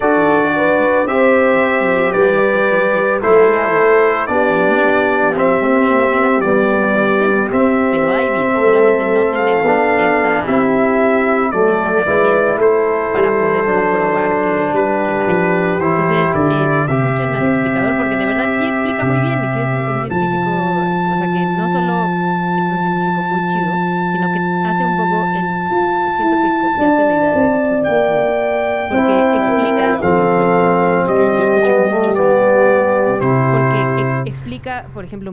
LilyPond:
<<
  \new Staff \with { instrumentName = "trumpet" } { \time 4/4 \tempo 4 = 56 d''4 e''4 d''4 c''4 | d''4 e''4 d''4 e''4~ | e''8. f''4 e''4 d''4 c''16~ | c''4.~ c''16 b'4 c''8 d''8 e''16~ |
e''2~ e''8. a''4~ a''16~ | a''1~ | a''2 g''2 | f''4 dis''4 d''4 c''4 | }
  \new Staff \with { instrumentName = "horn" } { \time 4/4 a'8 b'8 c''4 b'4 a'4 | g'1 | a'4.~ a'16 g'4 a'8 b'8 a'16~ | a'4.~ a'16 g'2 c''16~ |
c''1~ | c''1~ | c''4 d''2 c''8 ais'8 | a'4 g'2. | }
  \new Staff \with { instrumentName = "trombone" } { \time 4/4 fis'4 g'2 e'4 | d'4 c'4 g4 c'4~ | c'4 d'8. e'4 a8 e'8.~ | e'8. d'2 e'4 g'16~ |
g'2~ g'8. f'4~ f'16~ | f'1~ | f'2. e'4 | c'4. b16 a16 b4 e'4 | }
  \new Staff \with { instrumentName = "tuba" } { \time 4/4 d'4 c'4 g4 a4 | b4 c'4 b4 c'4 | a4 b8. c'4 fis8 gis8 a16~ | a16 g8 fis4 g8 f8 e8 d8 c16~ |
c16 c'4. c4 f4~ f16~ | f1 | f'8 e'8 d'8 c'8 ais4 c'4 | f4 g2 c4 | }
>>